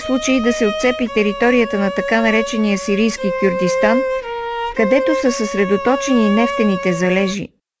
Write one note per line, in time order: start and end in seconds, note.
0.00 1.05 D#5
1.06 3.17 C#5
3.17 4.22 C5
4.22 4.74 A#4
4.75 5.25 C5
5.25 7.35 C#5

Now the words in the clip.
случай да се отцепи територията на така наречения сирийски Кюрдистан, където са съсредоточени нефтените залежи.